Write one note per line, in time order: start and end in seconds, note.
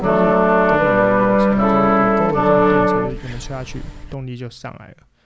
0.00 0.77 F#3
0.00 0.79 A3
0.00 1.55 D4
0.00 0.77 A4
0.77 2.32 G3
0.77 1.55 G3
0.77 1.54 B4
1.55 2.32 C#3
1.55 2.33 E4
1.55 3.14 A4
2.33 3.12 D3
2.33 3.11 F#3
2.33 3.09 D4